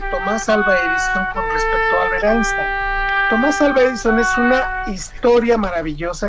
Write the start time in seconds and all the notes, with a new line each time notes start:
0.00 G4
0.47 F#4
1.34 A4
2.25 G4
4.06 F#4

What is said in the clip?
Tomás Alva Edison con respecto a Albert Einstein. Tomás Alva Edison es una historia maravillosa.